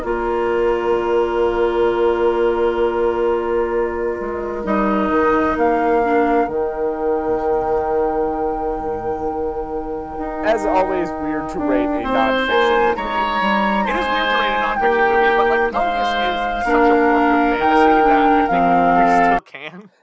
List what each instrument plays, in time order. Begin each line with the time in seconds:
0.00 bassoon A#3, clarinet F4, oboe A#4, flute D5
4.20 bassoon G#3
4.64 bassoon G3, clarinet D#4, flute D#5
5.10 bassoon D#3
5.56 bassoon A#3, flute F5
6.03 clarinet D4
6.47 bassoon D#3, clarinet D#4, flute G5
10.17 bassoon D#4
11.57 bassoon D4
12.02 bassoon C4, oboe C5
12.48 bassoon A#3, flute G#5
12.95 bassoon G#3, oboe C#5, flute A#5
13.41 bassoon G3
13.84 bassoon G#3, oboe C5, flute G#5
14.76 bassoon A#3, oboe G4, flute G5
15.71 bassoon G#3, oboe C5, flute F5
16.64 bassoon A#3, clarinet D4, oboe A#4
17.57 bassoon D#3, clarinet D#4, flute G5
18.02 clarinet D4
18.47 bassoon F3, clarinet C4, flute F5
18.95 oboe A4